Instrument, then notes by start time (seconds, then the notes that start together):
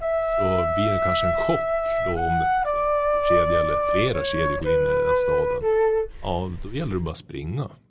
flute
0.00 E5
2.15 F#5
2.64 D5
4.12 C#5
4.64 B4
5.61 A4